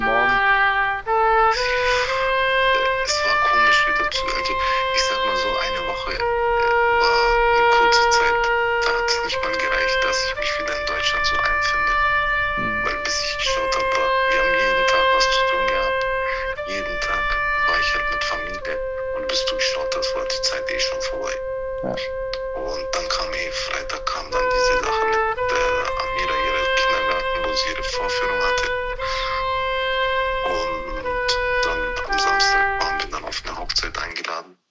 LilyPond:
\new Staff \with { instrumentName = "oboe" } { \time 4/4 \tempo 4 = 58 g'4 a'8 b'8 c''4 d''4 | c''2 ais'2~ | ais'4 c''4 d''2~ | d''4 c''2. |
d''2 c''2~ | c''2.~ c''8 b'8 | a'8 b'8 c''2 b'4 | c''2 b'4 g'4 | }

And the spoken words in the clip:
Morgen? Es war komisch wieder zu. Also ich sag mal so, eine Woche äh, war eine kurze Zeit. Da hat es nicht mal gereicht, dass ich mich wieder in Deutschland so einfinde. Hm. Weil bis ich geschaut habe, wir haben jeden Tag was zu tun gehabt. Jeden Tag war ich halt mit Familie. Und bis du geschaut hast, war die Zeit eh schon vorbei. Ja. Und dann kam eh, Freitag kam dann diese Sache mit der Amira, ihre Kindergarten, wo sie ihre Vorführung hatte. Und dann am Samstag waren wir dann auf eine Hochzeit eingeladen.